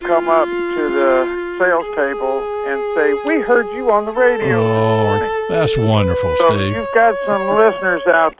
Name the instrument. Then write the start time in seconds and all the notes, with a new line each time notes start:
violin
0.01 F4
1.80 G#4
4.14 A4
5.94 B4
6.54 C#5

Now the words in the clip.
come up to the sales table and say, "We heard you on the radio this Oh, morning." that's wonderful, So Steve. you've got some listeners out